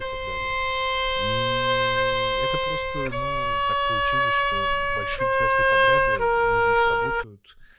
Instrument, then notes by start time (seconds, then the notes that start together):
oboe
0.00 C5
3.11 C#5
5.18 C5
6.19 A#4